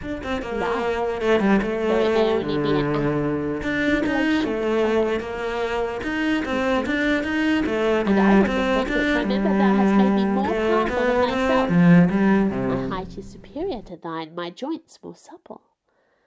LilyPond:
\new Staff \with { instrumentName = "cello" } { \time 4/4 \tempo 4 = 149 d'8 c'8 ais2 a8 g8 | a2 d2~ | d4 d'4 dis'4 a4~ | a4 ais2 dis'4 |
c'4 d'4 dis'4 a4 | g4 c'4 d'4 g4~ | g2 a4 b4 | c'4 f4 g4 c4 | }